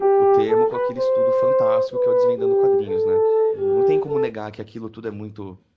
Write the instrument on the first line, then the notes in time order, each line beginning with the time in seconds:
horn
0.00 G4
0.47 A4
0.71 B4
0.95 C5
1.91 B4
2.37 G4
2.87 A4
3.57 G4
4.07 A4